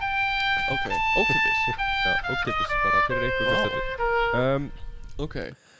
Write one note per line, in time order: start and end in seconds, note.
0.00 0.88 G5
0.89 1.77 A5
1.78 2.22 G5
2.23 2.45 F5
2.46 2.68 D#5
2.68 3.09 D5
3.09 3.98 C5
3.98 4.42 A#4